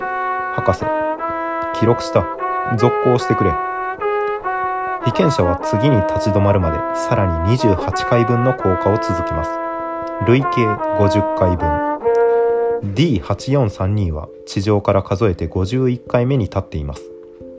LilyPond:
\new Staff \with { instrumentName = "trombone" } { \time 4/4 \tempo 4 = 150 fis'2 dis'4 e'4~ | e'2 fis'4 gis'4 | fis'2 gis'4 fis'4~ | fis'8 e'16 dis'16 e'8 cis'8 dis'2~ |
dis'8 e'2~ e'8 dis'8 cis'16 fis'16~ | fis'4. e'2~ e'8~ | e'2 f'4 dis'4~ | dis'4 d'4 ais2 | }